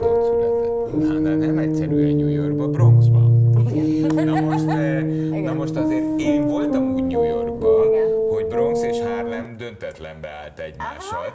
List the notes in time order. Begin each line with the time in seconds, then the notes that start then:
0.00 A#3
0.92 D#3
1.88 D3
2.77 A#2
3.71 D#3
5.75 D#4
6.24 D4
6.69 C4
7.12 A#3
7.61 A3
8.52 A#3